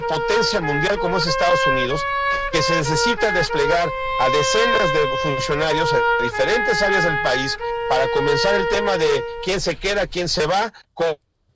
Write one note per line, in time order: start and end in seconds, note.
0.00 0.62 A#4
0.62 0.93 G#4
0.96 1.25 A#4
1.25 1.88 C5
1.88 2.51 C#5
2.51 2.82 C5
2.84 3.16 A#4
3.16 3.48 G#4
3.48 3.78 A#4
3.78 5.67 C5
5.68 6.32 A#4
6.32 7.58 G#4
7.59 9.49 A#4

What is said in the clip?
potencia mundial como es Estados Unidos, que se necesita desplegar a decenas de funcionarios en diferentes áreas del país para comenzar el tema de quién se queda, quién se va, cómo,